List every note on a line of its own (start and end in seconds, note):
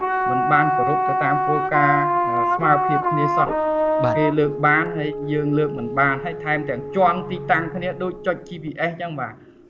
0.00 1.72 F#4
1.72 2.59 F4
2.60 3.03 F#4
3.03 3.47 F4
3.48 4.33 D#4
4.33 8.68 G#4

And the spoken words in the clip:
មិនបានគោរពទៅតាមគោលការណ៍ស្មារតីគ្នាសោះ គេលើកបានហើយយើងលើកមិនបានហើយថែមទាំងជន់ទីតាំងគ្នាដូចចុច GPS អញ្ចឹងបាទ